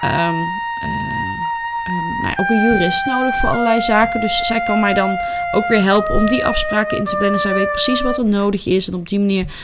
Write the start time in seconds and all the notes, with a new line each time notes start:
0.00 A#5
2.35 G5
3.52 F5
5.89 D#5
7.05 D5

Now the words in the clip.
Uh, um, nou ook een jurist nodig voor allerlei zaken. Dus zij kan mij dan ook weer helpen om die afspraken in te plannen. Zij weet precies wat er nodig is. En op die manier